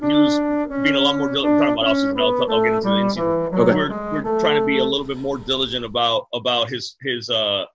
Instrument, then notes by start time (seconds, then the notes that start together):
bassoon
0.00 D4
0.68 C#4
1.42 D4
1.80 C#4
2.14 B3
2.46 A3
2.83 G3
3.15 E3
3.51 F#3
3.88 G#3
4.23 A3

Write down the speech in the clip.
He was being a lot more. I'm talking about off season. I'll, t- I'll get into the in season. Okay. We're we're trying to be a little bit more diligent about about his his uh